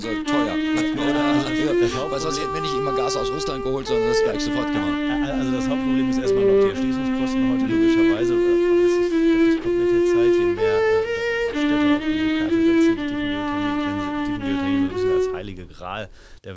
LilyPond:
\new Staff \with { instrumentName = "viola" } { \time 4/4 \tempo 4 = 125 dis'8 d'8 dis'4 d'4 dis'8 f'8 | g'1 | a'4 d'2 c'4~ | c'4 g4 c'2 |
e'4 f'2 e'4 | f'2 a'4 ais'4 | d'4 dis'4 e'4 d'4~ | d'2 cis'4 fis'4 | }